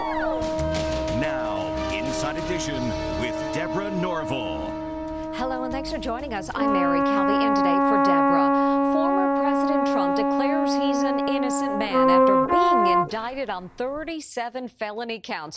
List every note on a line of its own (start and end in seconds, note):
0.00 6.53 D#4
6.55 11.89 C#4
11.89 12.48 C4
12.48 13.07 F4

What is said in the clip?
Now, Inside Edition with Deborah Norville. Hello and thanks for joining us. I'm Mary Calvi in today for Deborah. Former President Trump declares he's an innocent man after being indicted on 37 felony counts